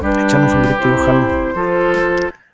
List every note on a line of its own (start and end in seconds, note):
0.00 0.77 G3
0.00 0.76 D4
0.00 1.53 G4
0.00 0.78 B4
0.78 1.53 C3
0.78 1.55 E4
0.78 2.30 C5
1.53 2.29 F3
1.53 2.31 F4
1.53 2.31 A4